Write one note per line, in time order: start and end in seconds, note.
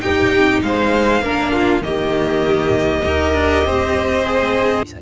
0.00 1.21 D#4
0.00 0.62 D#4
0.00 0.63 G4
0.00 0.61 G5
0.62 1.21 G#3
0.62 1.22 C5
0.62 1.82 F5
1.21 1.81 A#3
1.21 1.82 D4
1.21 1.52 A#4
1.52 1.82 F4
1.81 3.02 D#3
1.81 3.03 A#3
1.81 3.05 G4
1.81 4.83 D#5
3.03 3.33 D#4
3.03 4.24 G4
3.03 3.66 A#4
3.33 3.64 D4
3.64 4.83 C4
3.64 4.83 C5
4.25 4.83 G#4